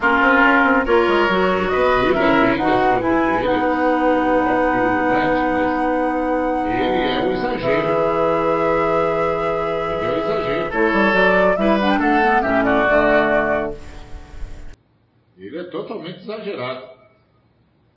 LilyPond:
<<
  \new Staff \with { instrumentName = "flute" } { \time 4/4 \tempo 4 = 140 ais'2 cis''2 | dis''4 e''4 fis''4 gis''4 | fis''1~ | fis''1~ |
fis''4.~ fis''16 e''2~ e''16~ | e''1~ | e''4 cis''4 d''4 e''8 fis''16 g''16 | fis''4 e''8 d''2~ d''8 | }
  \new Staff \with { instrumentName = "oboe" } { \time 4/4 f'2 ais'2 | b'4 ais'4 b'2~ | b'1~ | b'1~ |
b'1~ | b'1~ | b'4 a'2 b'4 | a'4 g'8 fis'2~ fis'8 | }
  \new Staff \with { instrumentName = "clarinet" } { \time 4/4 cis'2 f'4 fis'4~ | fis'4 e'4 fis'4 e'4 | dis'1~ | dis'1~ |
dis'4.~ dis'16 gis'2~ gis'16~ | gis'1~ | gis'4 e'4 fis'4 e'8 d'8~ | d'8 b8 cis'4 a2 | }
  \new Staff \with { instrumentName = "bassoon" } { \time 4/4 ais8 c'8 cis'8 c'8 ais8 gis8 fis4 | b4 cis'4 dis'4 e'4 | b1~ | b2.~ b8. b,16~ |
b,4.~ b,16 e2~ e16~ | e1~ | e4 a8 g8 fis4 g4 | a4 a,4 d2 | }
>>